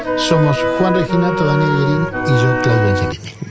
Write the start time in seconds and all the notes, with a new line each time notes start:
0.00 B3 D#4 B4 D#5
0.56 E4
1.07 F#3 F#4 A#4 C#5
2.09 B2 D#4 F#4 B4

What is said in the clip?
Somos Juan Reginato, Daniel Guerín y yo, Claudio Angelini.